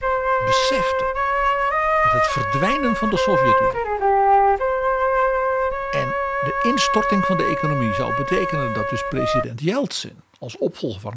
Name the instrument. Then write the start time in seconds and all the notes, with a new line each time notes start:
flute
0.01 C5
1.14 C#5
1.71 D#5
2.27 C#5
3.15 C5
3.73 A#4
3.84 G#4
3.99 G4
4.59 C5
5.71 C#5
9.14 D#5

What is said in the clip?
besefte dat het verdwijnen van de Sovjet-Unie en de instorting van de economie zou betekenen dat dus president Yeltsin als opvolger van